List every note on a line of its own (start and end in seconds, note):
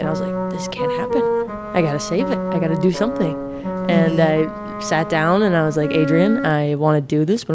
0.00 0.72 F#3
0.76 1.08 B3
1.08 1.45 A#3
1.46 2.17 G#3
2.17 2.89 F#3
2.92 3.62 C#3
3.62 4.34 F#3
4.34 5.78 G#3
5.79 6.51 C#4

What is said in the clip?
And I was like, this can't happen. I got to save it. I got to do something. And I sat down and I was like, Adrian, I want to do this, but